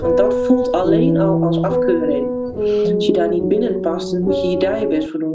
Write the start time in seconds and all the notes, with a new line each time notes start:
0.01 B3
0.83 E3
1.68 B3
2.55 G#3
3.37 F#3
4.26 C#4